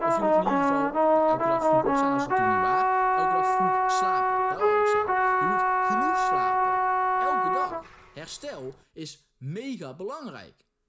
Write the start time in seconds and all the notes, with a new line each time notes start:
0.00 E4
0.21 D#4
0.48 C#4
0.93 D#4
1.39 E4
1.61 D#4
1.85 C#4
2.29 F#4
4.60 G#4
5.07 F#4
7.70 E4